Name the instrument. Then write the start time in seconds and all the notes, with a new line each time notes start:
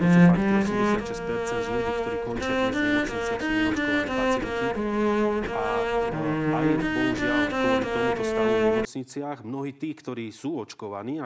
cello
0.00 F3
0.36 G3
0.65 G#3
0.99 A#3
2.40 C4
2.73 D4
3.08 A#3
3.39 D#4
3.74 D4
4.07 C4
4.43 A#3
4.74 G#3
5.46 A#3
6.12 D#3
6.81 D#4
7.18 D4
7.51 C4
7.82 A#3
8.16 A3